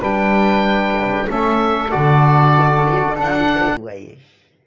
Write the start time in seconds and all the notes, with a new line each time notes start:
0.00 G3 D4 B4 G5
1.28 A3 C#4 A4 E5
1.90 D3 F#4 D5
3.16 D4 F#5